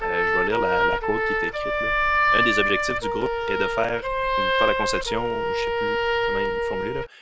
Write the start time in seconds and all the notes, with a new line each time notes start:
0.00 A4
0.50 A#4
1.01 A4
1.53 D5
3.02 A#4
4.02 C5
5.05 A#4